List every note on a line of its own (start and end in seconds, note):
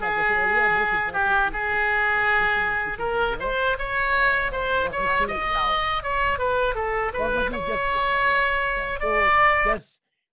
0.00 1.12 G#4
1.12 1.50 G4
1.52 2.98 G#4
2.98 3.35 A#4
3.39 3.77 C5
3.78 4.51 C#5
4.51 4.89 C5
4.92 5.27 C#5
5.27 6.02 D#5
6.02 6.38 C#5
6.38 6.74 B4
6.74 7.12 A4
7.13 7.50 B4
7.52 8.99 C#5
8.99 9.74 D5